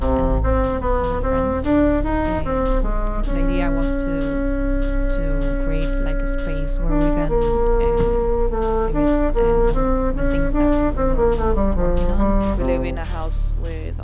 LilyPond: \new Staff \with { instrumentName = "bassoon" } { \time 4/4 \tempo 4 = 148 c4 c'4 b4 c'4 | d'4 dis'4 c'4 gis4 | cis'1~ | cis'1~ |
cis'4 d'4 ais2~ | ais4 a4 d'4 ais4 | c'4 cis'4 d'4 c'8 ais8 | a8 g8 f4 g4 c4 | }